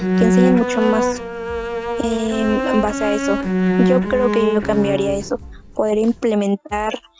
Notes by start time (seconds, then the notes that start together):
0.00 F#3
0.58 B3
1.15 A#3
2.30 C4
2.88 C#4
3.44 F#3
4.04 G#3
4.63 C#3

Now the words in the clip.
Que enseñen mucho más en base a eso. Yo creo que yo cambiaría eso, poder implementar